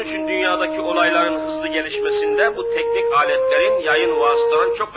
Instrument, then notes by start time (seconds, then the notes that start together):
horn
0.00 D#4
1.90 G#4
2.54 A#4
3.21 C5
3.82 A#4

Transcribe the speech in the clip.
için dünyadaki olayların hızlı gelişmesinde bu teknik aletlerin, yayın vasıtaların çok